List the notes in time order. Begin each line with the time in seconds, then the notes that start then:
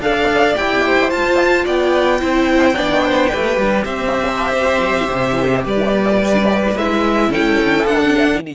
0.00 D4 A4 D5 F5
0.54 E4 G4 G5
0.85 C5
1.10 F4 A5
1.64 B3 D5 G5
2.20 C4 E4 C5
2.75 B3 D4 D5
3.04 C5
3.30 A3 G4 B4
3.57 G3
3.84 C4 C5 E5
5.11 C3
5.64 G3 B4 D5
6.76 G#3 E4 E5
7.29 C#4 A4 G5
7.85 D4 F#5